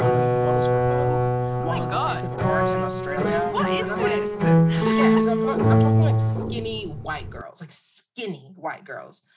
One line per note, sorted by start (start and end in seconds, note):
0.00 2.40 B2
2.41 3.21 F#3
3.23 3.60 G#3
3.60 4.00 F#3
4.01 4.41 G#3
4.41 4.80 E3
4.80 5.60 A3
5.61 6.41 A2